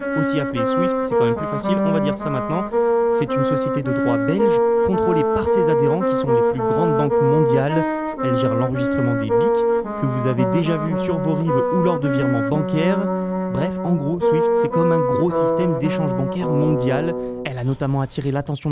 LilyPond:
\new Staff \with { instrumentName = "bassoon" } { \time 4/4 \tempo 4 = 110 cis'4 c'4 ais8 gis8 g4 | gis4 ais4 c'4 cis'4 | ais4 a4 ais4 c'8 ais8 | a4 ais4 dis'4 c'4 |
cis'4 ais4 gis4 fis8 gis8 | fis4 b4 cis'4 fis4~ | fis2 ais4 b4 | e4 fis4 b,2 | }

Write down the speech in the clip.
aussi appelée SWIFT, c'est quand même plus facile, on va dire ça maintenant. C'est une société de droit belge contrôlée par ses adhérents qui sont les plus grandes banques mondiales. Elle gère l'enregistrement des BIC que vous avez déjà vu sur vos RIB ou lors de virements bancaires. Bref, en gros, Swift, c'est comme un gros système d'échange bancaire mondial. Elle a notamment attiré l'attention